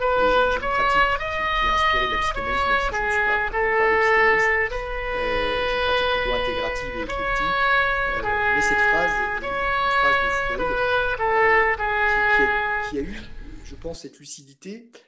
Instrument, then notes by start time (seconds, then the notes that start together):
oboe
0.00 B4
0.61 C#5
1.19 D#5
2.34 C#5
2.91 G#4
3.52 A4
4.71 B4
7.07 C#5
8.23 G#4
9.42 C#5
10.58 B4
11.18 A4
11.78 G#4